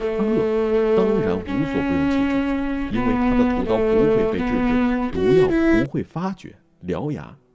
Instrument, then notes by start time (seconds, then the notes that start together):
viola
0.00 A3
1.46 C#4
2.94 B3
3.66 A3
4.37 B3
5.15 F#4
5.49 E4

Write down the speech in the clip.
恶当然无所不用其极，因为他的屠刀不会被制止，毒药不会发觉，獠牙